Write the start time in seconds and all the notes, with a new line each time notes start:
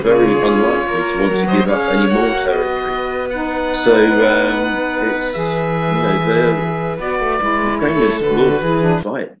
0.00 C#3 F4 G#4
0.08 C#5
0.45 C#4
0.86 A#3 A#4
1.27 F#3 F#4
1.46 C5 D#5
1.67 C#4 G#4 C#5 F5
2.07 A#3 F#4 F#5
2.48 B3 B4 D#5
3.29 D#4 F#5
5.33 E3 G#4 E5
6.98 B3 F#4 D5
7.18 A3
7.40 G#3 E4
7.78 A3 A4 C#5
8.20 D3 F#4 B4
8.61 E3 E4 G#4
8.81 D4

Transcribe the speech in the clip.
very unlikely to want to give up any more territory. So um, it's you know the Ukrainians will f- fight